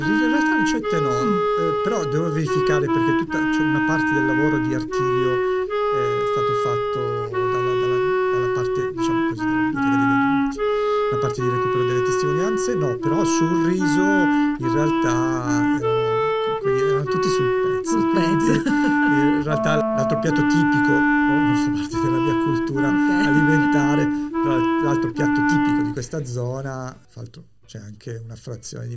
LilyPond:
\new Staff \with { instrumentName = "clarinet" } { \time 4/4 \tempo 4 = 74 dis'4 gis'2 fis'8 e'8 | dis'2 fis'4 gis'4~ | gis'4 fis'2 e'8 dis'8 | cis'4 gis'4 fis'2 |
e'4 d'4 e'4 d'8 a'8~ | a'8 g'8 fis'4 e'4 d'4 | a4 d'2 e'4 | d'2 e'4 d'4 | }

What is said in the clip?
in realtà ricette no, mm. eh, però devo verificare perché tutta, cioè una parte del lavoro di archivio è stato fatto dalla, dalla, dalla parte, diciamo così, della biblioteca degli adulti una parte di recupero delle testimonianze, no, però sul riso in realtà erano, dire, erano tutti sul pezzo. Sul quindi, pezzo. in realtà l'altro piatto tipico, no, non fa parte della mia cultura okay. alimentare, però l'altro piatto tipico di questa zona, tra l'altro c'è anche una frazione di